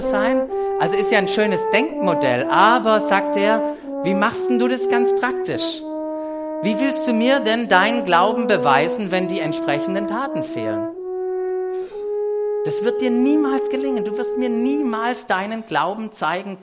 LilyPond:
\new Staff \with { instrumentName = "horn" } { \time 4/4 \tempo 4 = 126 c'4 g'2 a'4 | d'4 e'4 d'2 | cis'4 fis'4 g'4 fis'8 e'8 | dis'1 |
cis'4 b2 e'4~ | e'4. dis'8 e'4 fis'4~ | fis'4 gis'2.~ | gis'1 | }